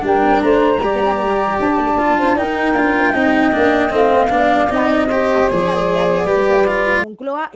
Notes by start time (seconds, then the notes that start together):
0.00 G3 D4 A#4
0.06 G5
0.40 A3 C5 A#5
0.79 G3 G4 D5
1.59 D4 A5
1.98 F4
2.18 C5
2.36 D#4 A#4 G5
2.73 D4 F4
3.13 C4 D#4 D#5
3.52 A#3 D4
3.89 A3 C4 F5
4.29 B3 D4 D5
4.69 C4 D#4 D#5
5.06 G4 C5
5.50 F3 G#4 D5
6.24 G3 G4 B4
6.67 F4